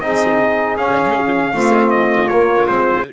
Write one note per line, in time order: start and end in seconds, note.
0.00 0.76 C4
0.00 0.78 D#4
0.00 1.52 G#4
0.00 0.76 D#5
0.76 1.52 C#4
0.76 1.54 C#4
0.76 1.90 F5
1.52 2.29 A3
1.52 2.30 C4
1.52 3.04 F4
1.90 2.27 D#5
2.27 2.68 A#3
2.27 2.67 A#3
2.27 2.65 C#5
2.67 3.04 G#3
2.67 3.04 C4
2.67 3.04 C5